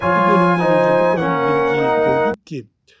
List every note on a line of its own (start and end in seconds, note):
0.00 1.19 F3
0.00 0.59 F4
0.00 0.56 C#5
0.00 1.16 G#5
0.59 1.18 D#4
0.59 1.17 C5
1.16 2.34 A#3
1.16 1.77 C#4
1.16 2.34 A#4
1.16 2.34 F#5
1.77 2.34 D#4